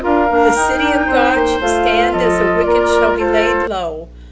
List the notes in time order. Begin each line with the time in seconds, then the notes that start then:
0.00 D4 F4 A#4 F5
0.28 A#3 D4
0.55 D#4 G5
0.80 D4
1.06 C4 C5
1.34 A#3
1.59 A3 F4 F5
2.12 F3 A4 D#5
2.63 A#3 A#4 D5
3.17 F4 A4 C5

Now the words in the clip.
The city of God shall stand as the wicked shall be laid low.